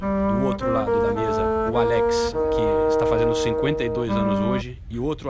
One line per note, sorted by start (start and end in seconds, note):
0.00 0.58 G3
0.59 0.85 C4
0.85 1.14 A#3
1.14 1.72 A3
1.73 2.31 A#3
2.32 4.05 D#3
4.07 4.62 G3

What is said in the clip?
do outro lado da mesa, o Alex, que está fazendo 52 anos hoje, e outro